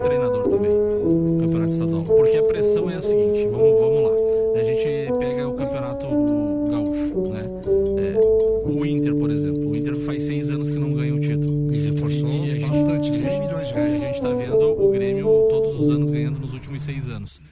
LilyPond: \new Staff \with { instrumentName = "tuba" } { \time 4/4 \tempo 4 = 118 b4 gis4 e2 | a4 gis8 fis8 gis4 a4~ | a2 b4 cis'4 | d'2 fis4 g4 |
a4 d2.~ | d1~ | d4 d'4 cis'4 d'8 cis'8 | b8 a8 g4 a4 d4 | }